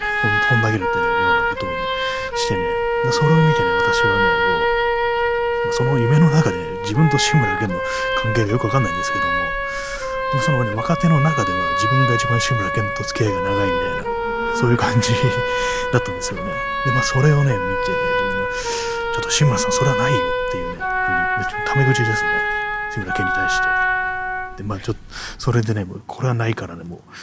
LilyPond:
\new Staff \with { instrumentName = "oboe" } { \time 4/4 \tempo 4 = 78 gis'4 ais'4 c''4 ais'4~ | ais'1~ | ais'4 gis'4 c''4 cis''4~ | cis''4 c''4 cis''2~ |
cis''4~ cis''16 b'4 ais'4 b'8.~ | b'4~ b'16 cis''4. b'4~ b'16~ | b'16 ais'4 b'4.~ b'16 fis'4 | gis'2 fis'2 | }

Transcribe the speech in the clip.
本投げるっていうようなことをね、してね、それを見てね、私はね、こう、その夢の中で自分と志村けんの関係がよくわかんないんですけども、もそのね、若手の中では自分が一番志村けんと付き合いが長いみたいな、そういう感じだったんですよね。で、まあそれをね、見てね、自分が、ちょっと志村さんそれはないよっていうね、ふうに、タメ口ですね。志村けんに対して。で、まあちょっと、それでね、もうこれはないからね、も